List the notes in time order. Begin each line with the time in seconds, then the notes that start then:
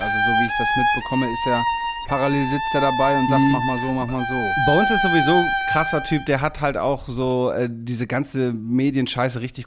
0.00 G5
0.48 G#5
1.00 A#5
2.08 A5
4.17 G5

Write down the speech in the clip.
Also so wie ich das mitbekomme, ist er parallel sitzt er dabei und sagt, Mhm. mach mal so, mach mal so. Bones ist sowieso krasser Typ, der hat halt auch so äh, diese ganze Medienscheiße richtig